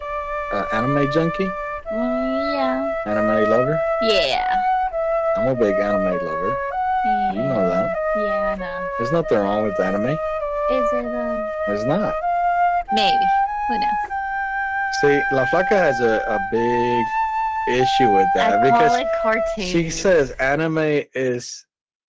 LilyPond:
\new Staff \with { instrumentName = "flute" } { \time 4/4 \tempo 4 = 98 d''2. e''4~ | e''4 dis''4 e''4 fis''4 | e''4 dis''4 cis''4 fis''4 | e''4 dis''4 cis''4 dis''4~ |
dis''4 d''4 dis''2 | f''4 g''4 gis''4 g''4~ | g''2. a''4~ | a''4 g''4 f''4 e''4 | }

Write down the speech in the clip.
Uh, anime junkie, Well, yeah, anime lover. yeah, I'm a big anime lover. yeah. know that. Yeah, I know. There's nothing wrong with anime. Is there a There's not. maybe? Who knows? See, La Flaca has a, a big issue with that I because call it cartoon. she says anime is